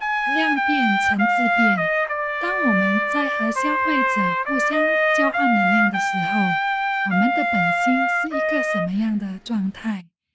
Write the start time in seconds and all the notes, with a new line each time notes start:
0.00 G#5
0.56 G5
1.18 F5
1.77 D#5
2.08 D5
3.55 C5
4.45 D5
4.71 D#5
5.32 F5
5.93 G5
7.10 F5
8.30 D#5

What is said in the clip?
量变成质变。当我们在和消费者互相交换能量的时候，我们的本心是一个什么样的状态？